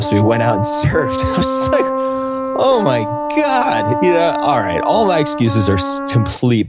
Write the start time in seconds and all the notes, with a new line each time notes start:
0.00 D4
0.89 C4
2.73 D4
5.43 C#4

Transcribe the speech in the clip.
So we went out and surfed. I was like, Oh my God. You know, all right. All my excuses are complete